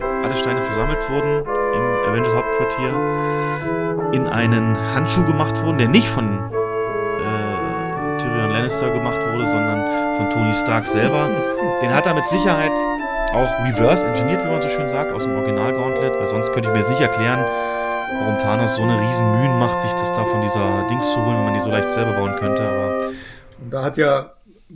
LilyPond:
<<
  \new Staff \with { instrumentName = "trumpet" } { \time 4/4 \tempo 4 = 83 c''2 d''4 c''4 | b'4. a'2~ a'8~ | a'4 cis''2 d''4 | e''4 f''8 fis''16 f''4~ f''16 g''4 |
a''4 ais''4 a''8 g''8 f''4~ | f''4 e''2 f''4 | g''2 a''2~ | a''2 g''8. f''16 dis''4 | }
  \new Staff \with { instrumentName = "horn" } { \time 4/4 g'4 a'4 b'4 a'4~ | a'4 gis'4 e'2~ | e'4 a'2.~ | a'2. c''4~ |
c''4 d''4 e''4 d''4~ | d''4 c''2. | d''4 c''2.~ | c''4 d''2 c''4 | }
  \new Staff \with { instrumentName = "trombone" } { \time 4/4 e'2 f'4 e'4 | f'4 e'8 d'8 cis'2~ | cis'4 e'4 fis'2 | cis'4 d'2 g'4 |
f'2 e'4 a'4 | g'2. f'4~ | f'4 e'4 f'2~ | f'2 g'2 | }
  \new Staff \with { instrumentName = "tuba" } { \time 4/4 c'4 a4 gis4 a4 | d4 e4 a,2~ | a,4 a8 gis8 fis8 e8 d4 | a4 d'2 e'4 |
f'4 d'4 cis'4 d'8 c'8 | b4 c'4 ais4 a4 | ais4 c'4 f2 | f'8 e'8 d'8 c'8 b4 c'4 | }
>>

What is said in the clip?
alle Steine versammelt wurden im Avengers Hauptquartier, in einen Handschuh gemacht wurden, der nicht von äh, Tyrion Lannister gemacht wurde, sondern von Tony Stark selber. Den hat er mit Sicherheit auch reverse engineert, wie man so schön sagt, aus dem Original Gauntlet, weil sonst könnte ich mir jetzt nicht erklären, warum Thanos so eine riesen Mühen macht, sich das da von dieser Dings zu holen, wenn man die so leicht selber bauen könnte, aber. Und da hat ja,